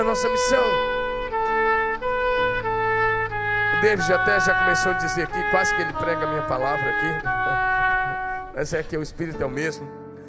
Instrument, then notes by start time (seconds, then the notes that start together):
oboe
0.00 B4
1.31 A4
2.01 B4
2.63 A4
3.30 G#4
3.97 F#4
5.30 G#4
5.93 D#4
6.58 G#4
7.23 F#4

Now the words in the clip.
é a nossa missão. O David até já começou a dizer aqui, quase que ele prega a minha palavra aqui, né? mas é que o Espírito é o mesmo.